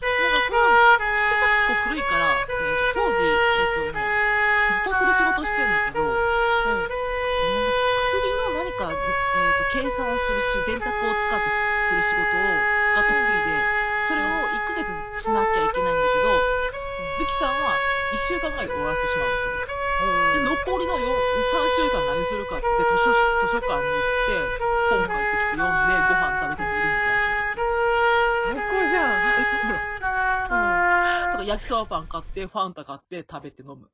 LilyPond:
\new Staff \with { instrumentName = "oboe" } { \time 4/4 \tempo 4 = 61 b'8 ais'8 gis'4 cis''8 b'8 ais'4 | gis'4 fis'8 gis'8 ais'4 b'4~ | b'4 cis''4 b'4 gis'4~ | gis'2.~ gis'8 a'8 |
b'4 cis''2 b'4 | cis''4 b'2 ais'4 | b'4 ais'8 gis'8 fis'4 gis'4 | ais'4 gis'4. fis'8 f'4 | }